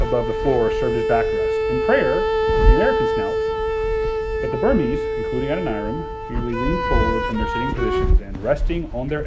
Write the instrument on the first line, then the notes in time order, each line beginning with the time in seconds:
violin
0.00 A4
6.52 B4
7.34 A#4
7.76 F#4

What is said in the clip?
above the floor served as backrest. In prayer, the Americans knelt, but the Burmese, including Adoniram, merely leaned forward from their sitting positions and, resting on their